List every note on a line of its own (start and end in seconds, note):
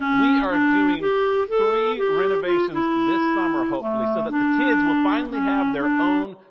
0.00 0.46 C#4
0.49 0.98 D4
0.99 1.48 G4
1.48 1.96 A4
1.96 2.44 G4
2.44 2.69 F4
2.71 3.80 E4
3.80 4.29 A3
4.29 5.27 D4
5.29 5.77 C#4
5.77 6.25 D4